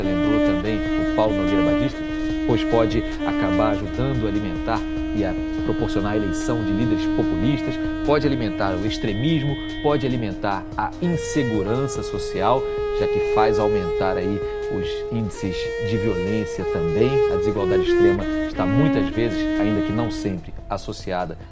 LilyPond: \new Staff \with { instrumentName = "viola" } { \time 4/4 \tempo 4 = 94 d'4 dis'4 d'4 dis'4~ | dis'4 d'4 dis'2~ | dis'1~ | dis'1~ |
dis'4~ dis'16 ais'4 gis'4.~ gis'16~ | gis'1 | ais'2 gis'4. fis'8 | f'8 dis'8 cis'4 dis'2 | }